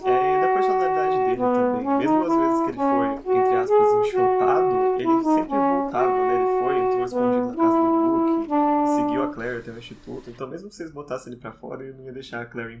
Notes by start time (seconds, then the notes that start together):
0.00 F#4
1.36 B3
1.82 C#4
2.02 D#4
2.24 E4
2.73 C#4
3.23 F#4
3.66 G#4
4.09 F#4
5.01 E4
5.22 D#4
5.45 C#4
5.93 F#4
7.08 B3
7.54 E4
8.46 D4